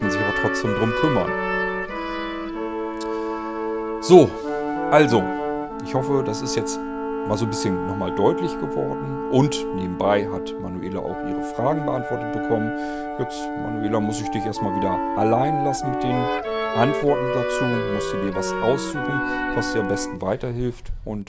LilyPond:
<<
  \new Staff \with { instrumentName = "flute" } { \time 4/4 \tempo 4 = 95 d''1 | cis''2. fis''4~ | fis''4 e''2.~ | e''1~ |
e''4. fis''2~ fis''8~ | fis''2~ fis''8 g''8 a''4 | g''4 fis''4 e''4 d''4 | cis''2 b'2 | }
  \new Staff \with { instrumentName = "oboe" } { \time 4/4 a'4 b'4 a'4 b'4 | a'1~ | a'1~ | a'1~ |
a'1~ | a'1~ | a'4. b'8 cis''4 b'4~ | b'4 ais'4 fis'2 | }
  \new Staff \with { instrumentName = "clarinet" } { \time 4/4 fis'2. e'4~ | e'2. d'4~ | d'4 cis'2.~ | cis'1~ |
cis'4. d'2~ d'8~ | d'2. e'4~ | e'4 fis'8 gis'8 a'8 g'8 fis'4 | g'4 fis'8 e'8 d'2 | }
  \new Staff \with { instrumentName = "bassoon" } { \time 4/4 d'8 cis'8 b4 fis4 gis4 | a2. d8 e8 | fis8 d8 a2.~ | a1~ |
a4. d'2~ d'8~ | d'2. cis'4~ | cis'4 d'4 a4 b4 | e4 fis4 b,2 | }
>>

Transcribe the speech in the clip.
man sich aber trotzdem drum kümmern. So, also, ich hoffe, das ist jetzt mal so ein bisschen nochmal deutlich geworden. Und nebenbei hat Manuela auch ihre Fragen beantwortet bekommen. Jetzt, Manuela, muss ich dich erstmal wieder allein lassen mit den Antworten dazu. Musst du dir was aussuchen, was dir am besten weiterhilft. Und